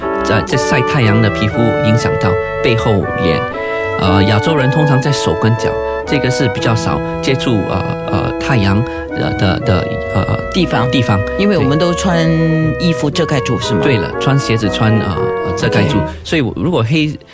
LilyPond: <<
  \new Staff \with { instrumentName = "trumpet" } { \time 4/4 \tempo 4 = 119 a'4 d''4 e''4 fis''4 | e''2 d''4 e''4 | fis''4 gis''4 a''2 | fis''4 gis''2.~ |
gis''2 fis''4 e''4~ | e''4 dis''2 cis''4 | dis''2 cis''4 b'4 | cis''4 dis''4 cis''4 b'4 | }
  \new Staff \with { instrumentName = "horn" } { \time 4/4 e'4 a'4 b'8 cis''8 d''4 | cis''2 b'4 a'4~ | a'4 b'4 a'4 cis''4 | b'1~ |
b'2. cis''4~ | cis''4 b'2 cis''4~ | cis''8 b'16 ais'16 b'4 ais'4 gis'4 | fis'8 e'8 dis'8 f'8 fis'8 e'8 dis'4 | }
  \new Staff \with { instrumentName = "trombone" } { \time 4/4 cis'4 d'4 g'4 a'4~ | a'2 fis'4 e'4 | d'2 e'2 | dis'4 e'2.~ |
e'2 fis'2~ | fis'1~ | fis'2. dis'4 | cis'4 fis8 gis8 ais4 b8 dis'8 | }
  \new Staff \with { instrumentName = "tuba" } { \time 4/4 g4 fis4 e4 d4 | a2 b4 cis'4 | d'4 b4 cis'4 a4 | b4 e2. |
e'2 dis'4 ais4~ | ais4 b2 ais4 | b4 b,4 fis4 gis4 | ais4 b4 fis4 gis8 fis8 | }
>>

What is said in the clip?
在在晒太阳的皮肤影响到背後臉，呃，亚洲人通常在手跟脚，这个是比较少接触呃呃太阳的的的呃地方地方，因为我们都穿衣服遮盖住，是吗？对了，穿鞋子穿啊呃遮盖住所以如果黑